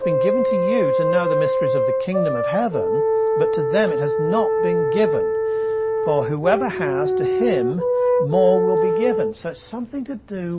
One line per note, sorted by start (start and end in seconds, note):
0.00 2.11 C5
2.11 2.64 D5
2.71 6.42 A4
6.42 6.69 G4
6.70 7.77 F#4
7.78 8.28 B4
8.28 9.36 A4